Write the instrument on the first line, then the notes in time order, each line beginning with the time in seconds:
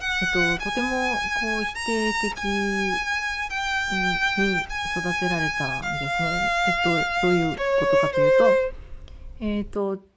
violin
0.00 F#5
0.59 G#5
1.74 A#5
2.36 G#5
3.49 G5
4.69 G#5
5.82 F5
7.57 C#5
8.12 C5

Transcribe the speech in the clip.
えっと、とてもこう否定的に育てられたんですね。えっと、どういうことかというと、えっと、